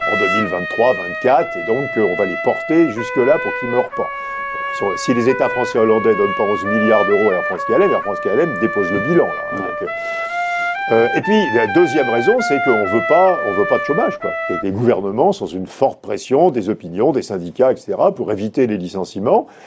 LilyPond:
\new Staff \with { instrumentName = "trumpet" } { \time 4/4 \tempo 4 = 131 e''4 dis''2 e''4~ | e''2~ e''8 b'4.~ | b'8 cis''2. b'8~ | b'8 cis''2 d''4 e''8 |
d''8 cis''4 d''2~ d''8~ | d''4. e''4 f''4 g''8~ | g''8 a''4 g''4. f''4 | e''4 d''2 e''4 | }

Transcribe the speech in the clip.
en 2023-2024 et donc on va les porter jusque-là pour qu'ils ne meurent pas. Si les États français et hollandais ne donnent pas 11 milliards d'euros à Air France KLM, Air France KLM dépose le bilan là. Hein, donc, euh, et puis, la deuxième raison, c'est qu'on veut pas, on veut pas de chômage, quoi. Les gouvernements, sans une forte pression des opinions, des syndicats, etc., pour éviter les licenciements,